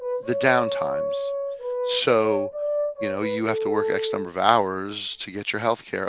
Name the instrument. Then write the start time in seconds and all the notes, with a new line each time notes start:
horn
0.00 B4
0.22 C#5
1.59 B4
2.06 C#5
2.52 D5
2.95 C#5
3.20 B4
3.41 A4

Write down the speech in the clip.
the downtimes. So you know you have to work x number of hours to get your health care.